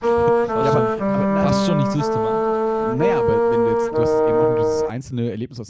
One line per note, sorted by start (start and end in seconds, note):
0.02 0.47 A#3
0.47 0.97 A3
0.98 1.97 G3
1.97 2.96 A3
2.98 3.91 A#3
3.91 4.89 D#3